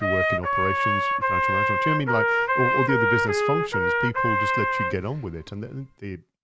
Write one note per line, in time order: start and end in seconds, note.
0.00 0.41 D#5
0.43 1.21 C#5
1.21 2.04 C5
2.07 2.47 A#4
2.47 2.88 C5
2.88 3.27 A#4
3.27 3.69 G#4
3.71 4.13 A#4
4.14 4.97 C5